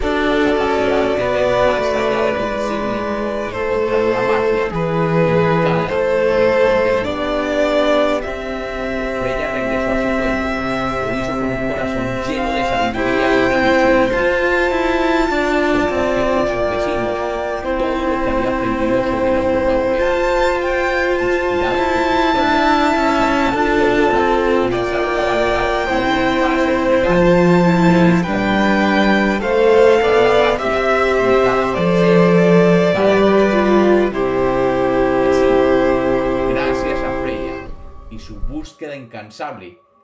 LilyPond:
<<
  \new Staff \with { instrumentName = "violin" } { \time 4/4 \tempo 4 = 51 d''2. c''4 | b'4 c''4 d''4 e''4~ | e''2~ e''8 f''8 g''4 | a''2 g''2~ |
g''4 a''8 g''8 a''2~ | a''4 g''2 a''4 | g''4 f''4 e''4 d''4~ | d''4 c''2. | }
  \new Staff \with { instrumentName = "violin" } { \time 4/4 a'4 b'2 a'4 | gis'4 a'4 g'2~ | g'2. c''4~ | c''4 d''2 c''4~ |
c''2. e''4 | a'4 d''4 c''2 | b'4 c''8 d''8 e''8 c''4. | b'4 g'2. | }
  \new Staff \with { instrumentName = "viola" } { \time 4/4 fis'2 e'2~ | e'2 d'4 c'4~ | c'2. g'8 e'8 | f'2. e'4~ |
e'4 f'2 e'4 | f'2 e'4 f'8 e'8 | d'4 a'4 g'4 a'4 | g'8 f'8 e'2. | }
  \new Staff \with { instrumentName = "cello" } { \time 4/4 d'8 cis'8 b8 a8 gis4 a4 | e4 a4 b4 c'4~ | c'4 c4 c'4 e'8 c'8 | f'8 e'8 d'8 c'8 ais4 c'4~ |
c'4 f'4. e'8 d'8 cis'8 | d'8 c'8 ais4 c'4 f4 | g4 a8 b8 c'4 f4 | g4 c2. | }
>>